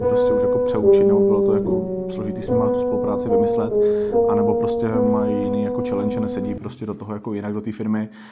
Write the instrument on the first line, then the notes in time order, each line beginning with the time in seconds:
tuba
0.00 B3
0.81 G3
1.65 F#3
2.48 B3
3.28 A#3
3.69 G#3
4.11 A#3
4.92 B3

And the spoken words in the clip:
prostě už jako přeučit, nebo bylo to jako složitý s nimi tu spolupráci vymyslet, anebo prostě mají jiný jako challenge, nesedí prostě do toho jako jinak do té firmy